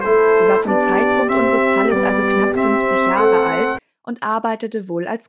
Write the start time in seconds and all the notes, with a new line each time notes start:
0.00 A3 E4 A4 C5
0.65 B3 D4 G4 D5
1.27 C4 E5
1.90 G3 B3 D5
2.54 C4 E5
3.16 A3 A4 F#5